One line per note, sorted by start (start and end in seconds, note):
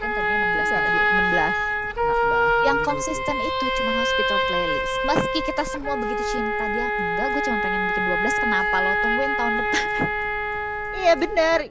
0.00 1.94 G#4
1.96 2.88 A#4
2.88 5.78 C5
5.83 11.63 G#4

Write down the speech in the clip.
Queen tadinya 16 enggak, benar-benar. du- 16 nambah. yang jadi 20. konsisten itu cuma hospital playlist meski kita semua begitu cinta dia enggak gue cuma pengen bikin 12 kenapa lo tungguin tahun depan Iya benar.